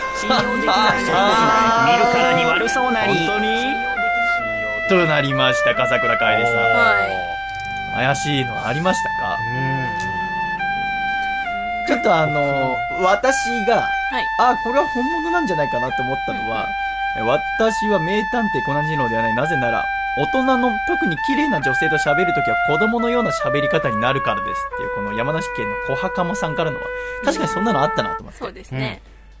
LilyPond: \new Staff \with { instrumentName = "trumpet" } { \time 4/4 \tempo 4 = 68 c''2 f''4 g''4~ | g''8 f''8 e''4 d''8 e''8 f''4 | g''2 a''2 | g''4 f''2 g''4 |
a''2 g''2 | a''2 g''2 | a''8 g''8 f''4 e''8 d''8 cis''4 | b'2. a'4 | }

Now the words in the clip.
信用できない。見るからに悪そうなり。本当に？となりました、笠倉楓さん。はい。怪しいのはありましたか？ちょっとあの、私が、はい。あ、これは本物なんじゃないかなと思ったのは、え私は名探偵コナン人狼ではない。なぜなら、大人の、特に綺麗な女性と喋るときは子供のような喋り方になるからですっていう、この山梨県の小墓もさんからのは、確かにそんなのあったなと思って。そうですね。